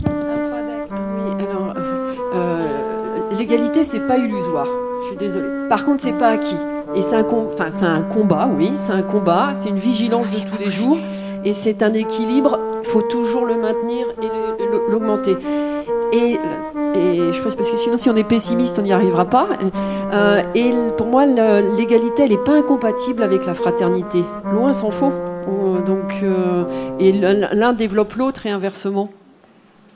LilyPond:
\new Staff \with { instrumentName = "bassoon" } { \time 4/4 \tempo 4 = 70 d'4 g4 c'8 b8 a4 | d'8 cis'8 b4 cis'4 d'4 | d4 g2.~ | g2 a4 ais4~ |
ais8 a8 ais8 c'8 d'8 ais8 dis'8 d'8 | c'8 ais8 gis8 f8 ais8 gis8 g8 f8 | dis4 ais4 b4 c'8 ais8 | gis8 g8 f4 g4 c4 | }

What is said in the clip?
Anne Troidec. Oui, alors, euh, l'égalité, c'est pas illusoire. Je suis désolée. Par contre, c'est pas acquis. Et c'est un, c'est un combat, oui, c'est un combat, c'est une vigilance de tous les jours, et c'est un équilibre, il faut toujours le maintenir et l'augmenter. Et, et je pense parce que sinon, si on est pessimiste, on n'y arrivera pas. Euh, et pour moi, l'égalité, elle n'est pas incompatible avec la fraternité. Loin s'en faut. Donc, euh, et l'un développe l'autre et inversement.